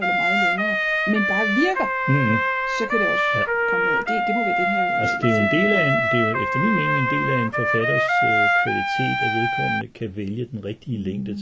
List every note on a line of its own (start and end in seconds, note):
0.01 0.57 F5
0.57 1.15 D#5
1.15 1.72 D5
1.75 2.89 C5
2.89 3.46 D5
3.47 4.04 A#4
4.06 5.21 F5
5.21 6.34 E5
6.34 7.49 C5
7.52 7.79 D5
7.79 8.08 D#5
8.08 8.66 F5
8.66 9.81 G5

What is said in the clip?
eller meget længere, men bare virker, Mm-hmm. Så kan det også Ja. ja. komme med. Det, det må være den her jo. Altså det er jo en del af en, det er jo efter min mening en del af en forfatters øh, kvalitet, at vedkommende kan vælge den rigtige længde Mm.